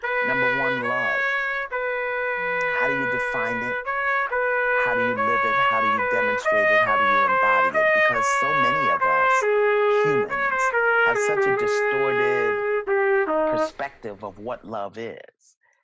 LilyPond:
\new Staff \with { instrumentName = "trumpet" } { \time 4/4 \tempo 4 = 140 b'2 cis''2 | b'1~ | b'4 cis''4 b'2 | cis''2 b'4 dis''4 |
cis''4 c''4 dis''4 cis''4~ | cis''4 c''4 gis'2 | cis''8 c''8 ais'4 gis'8 g'8 gis'4~ | gis'2 g'4 dis'4 | }